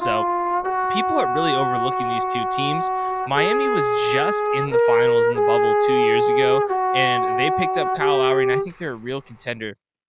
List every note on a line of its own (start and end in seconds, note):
0.00 0.64 F4
0.64 3.31 F#4
3.35 4.68 G#4
4.71 5.35 A#4
5.35 6.68 G#4
6.68 7.99 F#4
7.99 8.66 G4